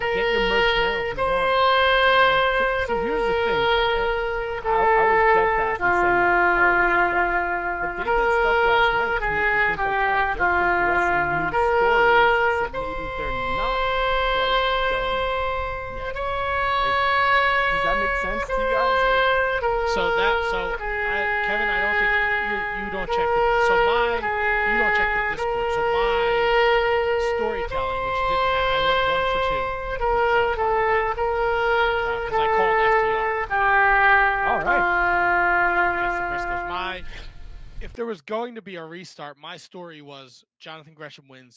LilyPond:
\new Staff \with { instrumentName = "oboe" } { \time 4/4 \tempo 4 = 52 ais'4 c''4. ais'4. | a'4 f'2 ais'4 | gis'8 g'8 f'4 ais'4 c''4~ | c''2 cis''2 |
c''4 ais'4 gis'2 | ais'4 gis'4 ais'2 | c''2 ais'8 a'8 ais'4 | a'4 g'4 f'2 | }